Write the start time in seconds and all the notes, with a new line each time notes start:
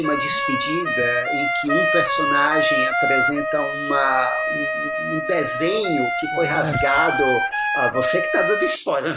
0.03 C#5
0.84 D#5
1.24 F5
1.68 D#5
2.07 C#5
2.49 D#5
2.90 F5
3.34 D#5
5.83 F5
6.23 F#5
6.71 F5
7.08 G5
7.51 G#5
7.93 D#5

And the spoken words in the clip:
uma despedida em que um personagem apresenta uma, um, um desenho que foi rasgado. Ah, você que está dando spoiler,